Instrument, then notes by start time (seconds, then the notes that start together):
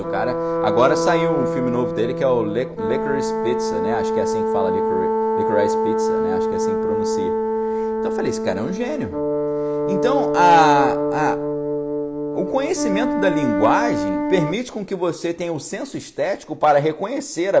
bassoon
0.00 E3
2.76 A3
9.10 D3
12.74 D4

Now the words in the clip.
O cara agora saiu um filme novo dele que é o Licorice Pizza, né? Acho que é assim que fala Licorice Pizza, né? Acho que é assim que pronuncia. Então eu falei, esse cara é um gênio. Então a, a, o conhecimento da linguagem permite com que você tenha o senso estético para reconhecer a